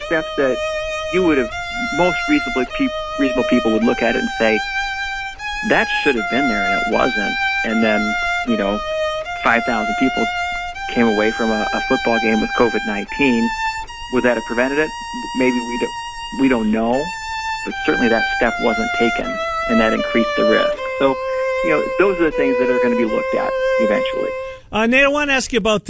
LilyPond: \new Staff \with { instrumentName = "violin" } { \time 4/4 \tempo 4 = 78 dis''2 f''4. dis''8~ | dis''4 g''2 gis''4 | f''4 g''4 f''4 dis''4 | f''2 g''2~ |
g''4 a''4 ais''2~ | ais''2 a''4 g''4 | f''4 e''4 d''4 c''4~ | c''4 b'4 c''2 | }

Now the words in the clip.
steps that you would have most reasonably pe- reasonable people would look at it and say that should have been there and it wasn't. And then you know, five thousand people came away from a, a football game with COVID nineteen. Would that have prevented it? Maybe we don't, we don't know, but certainly that step wasn't taken, and that increased the risk. So, you know, those are the things that are going to be looked at eventually. Uh, Nate, I want to ask you about